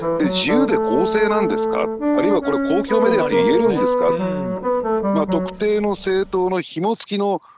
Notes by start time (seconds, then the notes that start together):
0.00 E3
0.21 F#3
0.46 D3
0.67 A3
1.98 D4
2.40 C#4
2.87 B3
3.29 A#3
3.74 B3
4.17 F#3
4.62 B3
4.82 A3
5.01 G3
5.28 F#3